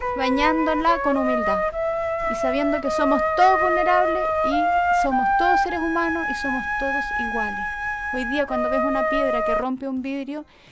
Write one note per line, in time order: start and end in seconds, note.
0.00 0.84 B4
0.86 1.14 C#5
1.14 1.71 D#5
1.71 2.83 E5
2.83 4.50 D#5
4.50 5.07 F5
5.10 5.67 G5
5.67 8.48 G#5
8.48 9.61 D#5